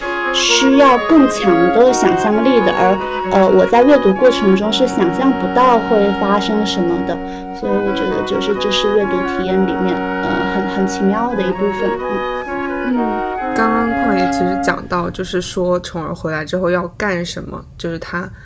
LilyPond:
<<
  \new Staff \with { instrumentName = "flute" } { \time 4/4 \tempo 4 = 130 cis''2 dis''4 f''4 | fis''4 gis''4 ais''2 | gis''2 fis''2~ | fis''1~ |
fis''2~ fis''8 gis''4. | fis''1~ | fis''8 gis''8 ais''4 gis''2 | fis''2 f''2 | }
  \new Staff \with { instrumentName = "oboe" } { \time 4/4 gis'4 ais'8 cis''4 c''8 cis''4 | ais'8 c''8 cis''4. b'8 cis''8 ais'8 | dis''4 cis''4 ais'2~ | ais'1~ |
ais'8 b'4. ais'8 dis''4 cis''8~ | cis''8 ais'2.~ ais'8~ | ais'8 b'8 cis''4 dis''4 cis''8 b'8 | ais'4 gis'2. | }
  \new Staff \with { instrumentName = "clarinet" } { \time 4/4 f'2 gis'2 | fis'4 f'4 fis'2~ | fis'4 f'4 cis'2~ | cis'1~ |
cis'8 dis'8 e'8 fis'2 f'8~ | f'8 cis'2.~ cis'8~ | cis'4 fis'2 f'4 | fis'4 dis'4 cis'2 | }
  \new Staff \with { instrumentName = "bassoon" } { \time 4/4 cis'8 c'8 ais4 gis4 cis'4 | dis'4 cis'8 b8 ais8 gis8 fis4 | b4 cis'4 fis2~ | fis1~ |
fis8 b8 cis'8 dis'8 cis'8 b4 cis'8~ | cis'8 fis2.~ fis8~ | fis8 f8 fis8 ais8 b4 cis'4 | dis'4 c'4 cis'2 | }
>>